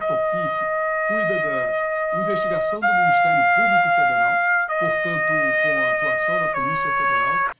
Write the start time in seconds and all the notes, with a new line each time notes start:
0.00 D#5
2.81 F5
4.68 D#5
6.54 C#5